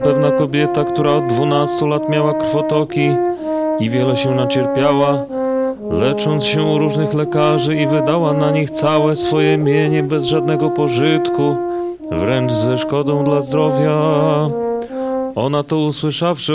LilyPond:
\new Staff \with { instrumentName = "horn" } { \time 4/4 \tempo 4 = 125 c'4 f'2. | dis'2 f'4 dis'4 | cis'2. c'4 | gis2. f'4 |
dis'4 cis'4 dis'4 f'8 g'8 | gis'8 fis'8 f'2.~ | f'4 dis'2 cis'4 | c'4 cis'4 ais4 c'4 | }